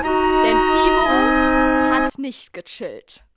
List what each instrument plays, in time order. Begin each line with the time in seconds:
0.00 bassoon D#4, clarinet F#4, oboe D#5, flute A#5
1.04 bassoon C4, clarinet D#4, flute G#5